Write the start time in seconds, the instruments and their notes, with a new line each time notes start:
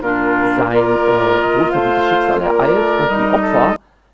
0.00 bassoon A#2, clarinet D4, oboe F4, flute A#4
0.70 bassoon A#3, clarinet F4, oboe A#4, flute D5
1.41 flute D#5
1.69 bassoon A3, oboe C5, flute F5
2.42 bassoon A#3, oboe A#4, flute D5
2.74 bassoon A3
3.08 bassoon G3, clarinet D#4, flute D#5
3.41 oboe A4